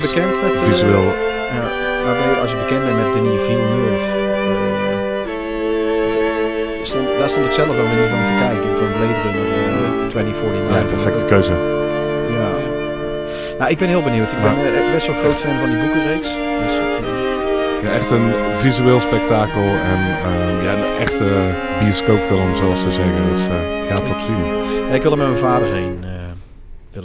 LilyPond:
<<
  \new Staff \with { instrumentName = "violin" } { \time 4/4 \tempo 4 = 74 e''4 f''4 g''8 f''8 e''4 | d''2~ d''8 cis''4.~ | cis''8 d''8 e''8 f''4 e''4.~ | e''8 d''2.~ d''8~ |
d''4 f''2 g''4 | f''4 dis''4 f''2 | g''4 dis''4 f''2 | dis''2. cis''4 | }
  \new Staff \with { instrumentName = "violin" } { \time 4/4 c''2 d''4. c''8~ | c''4 b'4. a'4.~ | a'8 g'4 a'8 ais'8 g'8 ais'8 a'8 | g'8 f'2.~ f'8~ |
f'4 ais'2.~ | ais'8 gis'8 g'4 c''4 ais'4~ | ais'4 gis'2 ais'4~ | ais'4 gis'2. | }
  \new Staff \with { instrumentName = "viola" } { \time 4/4 g'4 a'4 g'2~ | g'2~ g'8 e'4.~ | e'8 d'2. cis'8~ | cis'8 a2.~ a8~ |
a4 d'8 dis'8 f'8 d'8 dis'4 | d'4 dis'2 d'4 | dis'2 cis'2~ | cis'2 c'4 f'4 | }
  \new Staff \with { instrumentName = "cello" } { \time 4/4 c'4 a4 b4 c'4 | g2~ g8 a4.~ | a8 ais4 a8 g8 a4 a,8~ | a,8 d2.~ d8~ |
d4 ais8 c'8 d'8 ais8 dis'4 | ais4 c'8 ais8 gis4 ais4 | dis4 c'4 cis'8 c'8 ais8 gis8 | fis4 gis2 cis4 | }
>>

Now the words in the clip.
bekend met... eh, Visueel Ja, maar ben je, als je bekend bent met Denis Villeneuve, eh, stond, daar stond ik zelf dan weer niet van te kijken. Van Blade Runner eh Hmm. 2049. ja, vond ik perfecte ook- keuze. ja. Ja. Nou, ik ben heel benieuwd. Ik Maar- ben eh, best wel groot Echt. fan van die boekenreeks. Dus dat, eh, Ja, echt een visueel spektakel. En ehm, ja, een echte bioscoopfilm, zoals ze zeggen. Dus eh gaat dat Ik- zien. ja, ik wil er met mijn vader heen. eh, wil